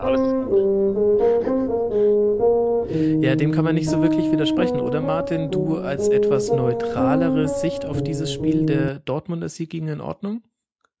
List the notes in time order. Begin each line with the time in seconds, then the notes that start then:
0.02 C4
0.50 G3
0.94 G#3
1.19 A#3
1.45 C4
1.68 A#3
1.89 G#3
2.39 A#3
2.90 D#3
3.86 D#4
4.56 B3
5.01 C#4
5.49 F#3
5.97 G#3
6.48 A#3
6.96 C4
7.43 C#4
7.93 C#3
8.39 D#3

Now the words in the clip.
Alles ist gut. Ja, dem kann man nicht so wirklich widersprechen, oder Martin? Du als etwas neutralere Sicht auf dieses Spiel, der Dortmunder Sieg ging in Ordnung?